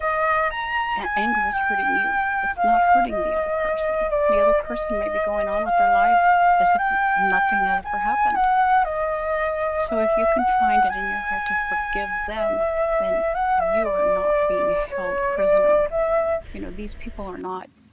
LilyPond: \new Staff \with { instrumentName = "flute" } { \time 4/4 \tempo 4 = 117 dis''4 ais''4 gis''4 g''4~ | g''4 f''4 dis''2 | d''4 dis''2 f''4~ | f''4~ f''16 g''2 gis''8.~ |
gis''16 fis''4 dis''2 e''8.~ | e''16 fis''4 gis''2~ gis''8. | e''2 fis''8 e''8 d''4~ | d''4 cis''4 d''4 e''4 | }